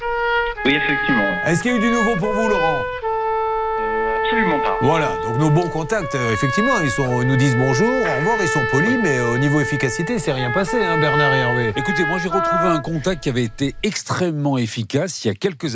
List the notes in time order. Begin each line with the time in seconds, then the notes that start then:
0.00 A#4
0.56 G#4
1.67 C#5
2.22 B4
3.02 A4
6.00 C#5
7.09 A4
10.37 G#4
10.65 A4
11.73 G#4
12.29 E4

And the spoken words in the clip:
Oui, effectivement. Est-ce qu'il y a eu du nouveau pour vous, Laurent? Euh, absolument pas. Voilà, donc nos bons contacts, euh, effectivement, ils, sont, ils nous disent bonjour, au revoir, ils sont polis, mais euh, au niveau efficacité, c'est rien passé, hein, Bernard et Hervé. Écoutez, moi j'ai retrouvé un contact qui avait été extrêmement efficace il y a quelques